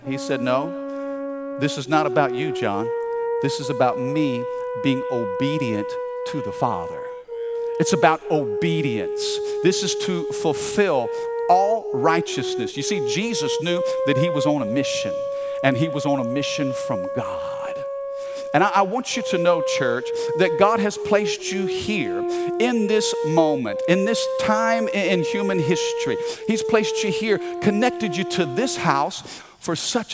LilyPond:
\new Staff \with { instrumentName = "horn" } { \time 4/4 \tempo 4 = 66 cis'2 fis'4 ais'4 | b'1 | ais'4 gis'2. | ais'4 gis'8 fis'8 gis'8 ais'8 c''4 |
cis''1~ | cis''4 c''4 ais'4 gis'8 fis'8 | f'4 ais'4 c''4. ais'8~ | ais'4 a'4 f'2 | }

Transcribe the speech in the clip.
He said, no, this is not about you, John. This is about me being obedient to the Father. It's about obedience. This is to fulfill all righteousness. You see, Jesus knew that he was on a mission, and he was on a mission from God. And I, want you to know, church, that God has placed you here in this moment, in this time in human history. He's placed you here, connected you to this house for such